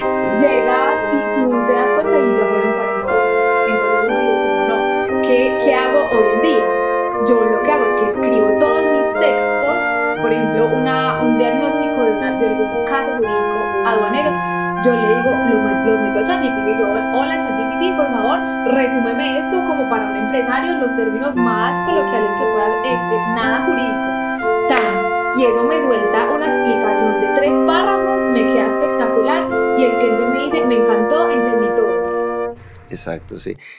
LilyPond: <<
  \new Staff \with { instrumentName = "trumpet" } { \time 4/4 \tempo 4 = 59 c''4. d''8 e''4 f''4 | g''4 dis''2 d''4 | dis''4 f''4 g''2~ | g''4 gis''4. g''4.~ |
g''1~ | g''4 a''2 g''4 | f''4 d''4 g''4 dis''4~ | dis''4 f''4 d''2 | }
  \new Staff \with { instrumentName = "horn" } { \time 4/4 g'4 gis'4 ais'4 c''4 | g'2 c''4 ais'8 gis'8 | g'4 c''8 ais'2~ ais'8 | c''1~ |
c''1~ | c''1~ | c''4 ais'8 gis'8 g'2~ | g'4 f'2. | }
  \new Staff \with { instrumentName = "trombone" } { \time 4/4 dis'4. f'8 g'4 f'4 | d'4 dis'4 f'2 | dis'4. d'8 dis'2~ | dis'4 f'2 e'4~ |
e'1~ | e'4 f'2 e'4 | f'2 d'4 c'4~ | c'2 ais2 | }
  \new Staff \with { instrumentName = "tuba" } { \time 4/4 c'8 ais8 gis4 g4 a4 | b4 c'8 ais8 a4 ais8 b8 | c'8 ais8 gis8 ais8 dis4 dis'8 d'8 | c'8 ais8 gis8 g8 f4 c'4~ |
c'1~ | c'4 f8 g8 a8 f8 c'4 | a4 ais4 b4 c'4~ | c'4 a4 ais2 | }
>>